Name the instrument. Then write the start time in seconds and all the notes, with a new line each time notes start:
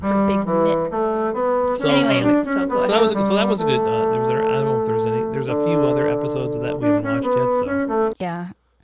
bassoon
0.01 G3
0.45 E3
0.91 A3
1.33 B3
1.78 C#4
2.22 D4
2.44 C#4
2.69 B3
2.89 A3
3.13 G3
3.57 A3
5.46 D3
6.80 D4
7.03 C#4
7.22 B3
7.65 C#4
7.87 A3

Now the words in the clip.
her so. big mitts. So Anyway, um, so go so ahead. that was a, so that was a good. Uh, there was there. I don't know if there was any. There's a few other episodes of that we haven't watched yet. So, Yeah.